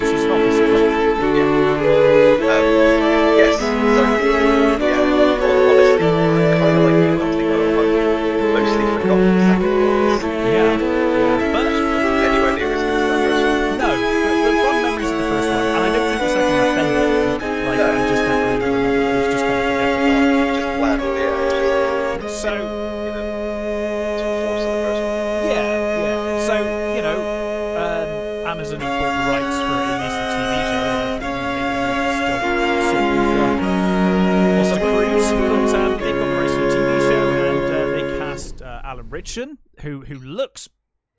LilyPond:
<<
  \new Staff \with { instrumentName = "violin" } { \time 4/4 \tempo 4 = 50 a'4. b'8 cis''8 d''8 e''4 | d''8 cis''8 d''4 cis''2~ | cis''4. e''4 fis''4 gis''8~ | gis''8 fis''2 gis''4 f''8~ |
f''4. cis''4 dis''4.~ | dis''1 | f''8 fis''4. f''2 | dis''2 cis''2 | }
  \new Staff \with { instrumentName = "violin" } { \time 4/4 e'4 fis'8 gis'8 a'4 gis'4 | fis'8 a'4 gis'8 a'2 | b'8 a'4. g'8 fis'4 gis'8~ | gis'8 cis''4 b'8 a'8 gis'4.~ |
gis'4. g'4 c''4.~ | c''1 | cis''4 dis''4 cis''4 f'4 | ais'4 gis'8 fis'8 f'2 | }
  \new Staff \with { instrumentName = "viola" } { \time 4/4 cis'4 d'4 e'4 b8 cis'8 | d'8 fis'8 e'2~ e'8 fis'8~ | fis'8 e'2 a4 e'8~ | e'4. d'4 dis'4 cis'8~ |
cis'2~ cis'8 gis'4.~ | gis'1~ | gis'2. cis'4~ | cis'4 c'4 gis2 | }
  \new Staff \with { instrumentName = "cello" } { \time 4/4 a4 d4 a4 gis8 a8 | b4 e4 a4 gis8 fis8 | gis8 a8 b8 cis'4 d'4 e'8~ | e'8 a4 b4 c'4 cis'8~ |
cis'4. ais4 gis4.~ | gis1 | cis'4 c'4 cis'4 ais8 gis8 | fis4 gis4 cis2 | }
>>